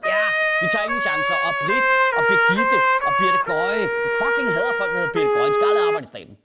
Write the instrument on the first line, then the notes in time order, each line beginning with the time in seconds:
trumpet
0.02 D#5
0.88 C#5
1.69 C5
2.12 A#4
2.56 C5
3.00 C#5
3.46 A#4
5.15 G#4